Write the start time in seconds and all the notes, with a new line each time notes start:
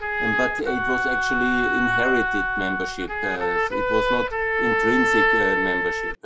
0.00 G#4
0.65 F#4
3.08 G#4
3.39 A4
3.70 B4
4.30 A4